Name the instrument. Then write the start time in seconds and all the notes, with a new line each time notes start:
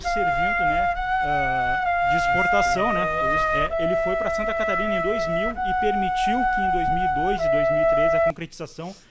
flute
0.03 F5
0.95 F#5
1.85 F5
2.75 D#5
3.69 E5
5.54 F#5
7.38 E5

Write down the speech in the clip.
servindo né, ah, de exportação. Né? É, ele foi para Santa Catarina em 2000 e permitiu que em 2002 e 2003 a concretização